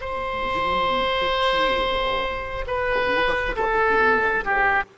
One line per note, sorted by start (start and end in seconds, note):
0.00 2.65 C5
2.67 3.55 B4
3.56 4.44 A4
4.44 4.84 G4